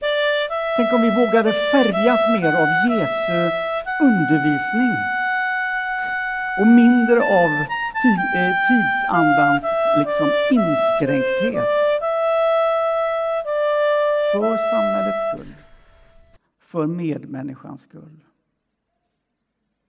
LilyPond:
\new Staff \with { instrumentName = "clarinet" } { \time 4/4 \tempo 4 = 125 d''4 e''2 d''4 | e''4 fis''4 e''2 | fis''1~ | fis''2. a''4 |
ais''8 a''8 g''2 f''4 | e''4 d''4 e''4 c''4 | d''4 e''2. | d''2 e''2 | }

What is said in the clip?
Tänk om vi vågade färgas mer av Jesu undervisning och mindre av Eh, tidsandans liksom inskränkthet. För samhällets skull, för medmänniskans skull.